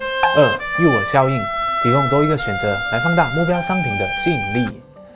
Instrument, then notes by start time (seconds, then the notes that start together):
oboe
0.00 C5
0.59 D5
1.20 E5
2.36 F5
3.52 G5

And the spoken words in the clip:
二、诱饵效应。提供多一个选择来放大目标商品的吸引力。